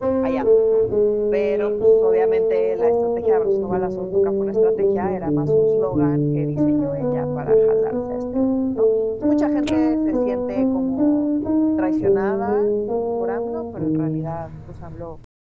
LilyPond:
\new Staff \with { instrumentName = "tuba" } { \time 4/4 \tempo 4 = 135 c'4 a4 gis2 | a2~ a16 ais4 a8 g16~ | g16 fis4 g4 a8 g8 fis8 d16~ | d16 a4 d4. d'8 cis'8 b16~ |
b8. a4 b4 c'4 a16~ | a8. d'4 dis'4 b4 c'16~ | c'8. d'4 dis'4~ dis'16 g4 | gis4 ais2 dis4 | }